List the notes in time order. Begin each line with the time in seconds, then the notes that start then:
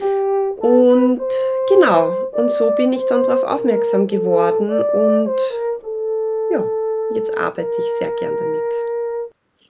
0.00 G4
0.60 A4
0.86 B4
1.18 C5
2.33 D5
2.92 C5
3.50 A#4
4.09 A4
4.68 D5
5.25 C5
5.50 A#4
5.83 A4
7.55 A#4